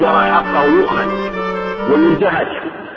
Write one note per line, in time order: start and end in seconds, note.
0.00 0.42 G3
0.00 0.44 A#3
0.00 0.42 D4
0.00 0.44 G4
0.42 0.86 F#3
0.42 0.88 D4
0.42 0.86 A4
0.42 2.19 D5
0.86 1.32 G3
0.86 1.31 G4
0.86 1.08 A#4
1.08 1.30 C5
1.31 1.76 F#3
1.31 1.98 A4
1.31 1.54 D5
1.54 1.76 C5
1.77 2.19 G3
1.77 2.19 A#4
1.98 2.19 G4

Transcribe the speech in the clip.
يرى حقه يؤخذ وينتهك.